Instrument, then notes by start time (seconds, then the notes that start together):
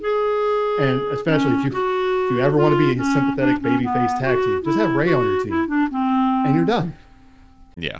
clarinet
0.00 G#4
1.26 C#4
1.71 F#4
2.55 F4
2.94 C#4
3.37 D4
3.60 C#4
3.81 B3
4.22 F#4
4.61 E4
5.03 F#4
5.48 E4
5.67 D4
5.90 C4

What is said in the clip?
And especially if you if you ever want to be a sympathetic babyface tag team, just have Rey on your team, and you're done. Yeah,